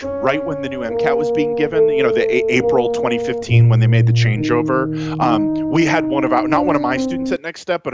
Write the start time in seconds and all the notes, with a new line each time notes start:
0.01 C#4
0.88 A#3
1.72 A3
2.60 A#3
3.49 A#2
4.36 D#3
5.21 D#4
6.52 D4
6.94 C4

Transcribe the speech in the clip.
right when the new MCAT was being given. You know, the a- April 2015 when they made the changeover. Um, we had one of our, not one of my students at Next Step, but